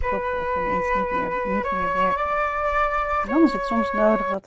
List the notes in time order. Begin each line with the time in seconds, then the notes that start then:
0.01 B4
1.64 C#5
2.17 D5
3.27 C#5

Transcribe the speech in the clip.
kloppen of ineens niet meer, niet meer werken. En dan is het soms nodig dat